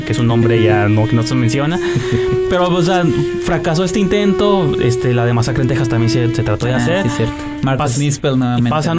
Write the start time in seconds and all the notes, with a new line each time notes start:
0.00 D#4
0.29 F4
0.85 D#4
1.73 F4
1.99 F#4
2.58 F4
3.72 F#4
5.45 E4
6.61 D4